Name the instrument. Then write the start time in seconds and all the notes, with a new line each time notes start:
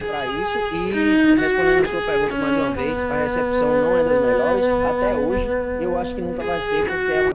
cello
0.01 G#4
0.93 D#4
1.37 F#4
1.85 G#4
2.30 C#4
2.75 B3
6.40 G#4
6.88 F#4